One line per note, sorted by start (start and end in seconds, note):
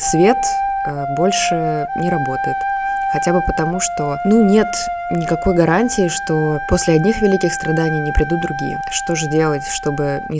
0.00 0.94 G5
0.94 1.86 F5
1.86 3.72 G5
3.72 5.60 F5
5.64 10.32 G5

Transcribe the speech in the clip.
свет, э, больше не работает. Хотя бы потому, что, ну, нет никакой гарантии, что после одних великих страданий не придут другие. Что же делать, чтобы не